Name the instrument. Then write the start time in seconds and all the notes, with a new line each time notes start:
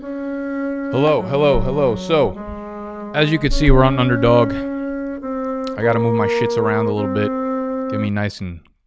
bassoon
0.00 C#4
1.18 F#3
2.33 G#3
3.48 C#4
5.20 C4
5.80 A#3
6.94 C4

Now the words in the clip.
Hello, hello, hello. So, as you can see, we're on underdog. I got to move my shits around a little bit, get me nice and